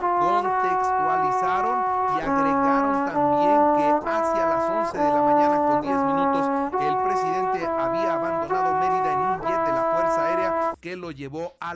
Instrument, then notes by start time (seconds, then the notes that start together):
trombone
0.00 F4
0.43 F#4
2.24 C#4
3.12 D4
4.04 E4
4.95 D4
5.83 C#4
6.72 F#4
7.60 E4
8.49 F#4
9.42 E4